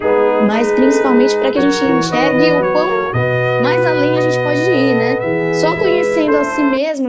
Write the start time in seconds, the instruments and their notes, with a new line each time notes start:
0.00 tuba G#3, trombone B3, horn D#4, trumpet G#4
0.50 trombone D#4, horn G#4, trumpet B4
0.79 tuba A3
1.03 tuba G#3
1.53 tuba F#3, trombone F#4, horn A#4, trumpet C#5
1.85 tuba E3
2.07 tuba D#3, horn B4, trumpet D#5
2.33 tuba E3, trombone B3
2.57 tuba F#3, horn F#4, trumpet C#5
2.87 trombone A#3
3.13 tuba B2, trombone B3, trumpet D#5
3.64 trumpet B4
4.16 trumpet D#5
4.70 horn A4
5.19 tuba E3, horn G#4, trumpet E5
5.73 tuba G#3, trombone E4, horn B4
6.25 tuba A3, horn A4, trumpet C5